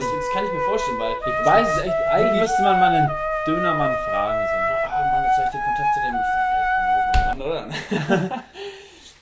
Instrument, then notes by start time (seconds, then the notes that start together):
flute
0.00 B4
1.21 D#5
1.85 E5
2.46 F#5
3.07 D#5
4.26 E5
4.89 F#5
5.52 G#5
6.11 F#5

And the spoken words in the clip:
Ich, das kann ich mir vorstellen, weil. Ich weiß es echt. Eigentlich müsste man mal einen Dönermann fragen. So. Ah, Mann, jetzt soll ich den Kontakt zu dem. Hey, komm, rufen wir mal an, oder?